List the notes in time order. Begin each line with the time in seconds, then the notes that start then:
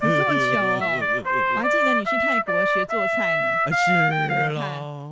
0.00 D5
0.80 E5
1.00 D5
1.25 C5
1.63 D5
2.05 E5
2.46 D5
2.89 E5
3.70 F5
4.11 G5
4.29 F5